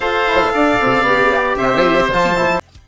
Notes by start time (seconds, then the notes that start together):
0.00 F4 A4 C5 F5
0.27 E4
0.53 D4 D5
0.80 C4
1.02 B3 G4
1.57 C4 C5 E5
2.11 F3 F4 A5
2.36 E4